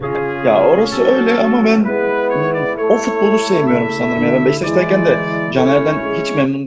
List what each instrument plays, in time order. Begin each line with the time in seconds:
0.00 tuba C#3, trombone C#4, horn F4, trumpet G#4
0.91 tuba F#3, horn F#4, trumpet A4
1.83 tuba G#3, trombone B3, horn E4, trumpet B4
2.29 trumpet C#5
2.53 trumpet D5
2.75 tuba A3, trombone A3, trumpet C#5
3.66 tuba C#3, trumpet E5
4.16 tuba D3
4.61 tuba E3, trombone G#3, trumpet D5
5.52 tuba A3, trombone C#4, trumpet C#5
6.02 tuba G#3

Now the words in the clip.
yani. Ya orası öyle ama ben hmm, o futbolu sevmiyorum sanırım ya. Ben Beşiktaş'tayken de Caner'den hiç memnun